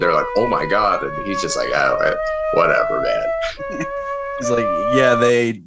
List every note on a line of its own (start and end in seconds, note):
0.00 0.88 B4
0.88 1.76 C#5
1.78 2.62 D#5
2.62 3.51 E5
3.57 4.42 C#5
4.42 5.29 D5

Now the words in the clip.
they're like, "Oh my god," and he's just like, "Oh, eh, whatever, man." he's like, "Yeah, they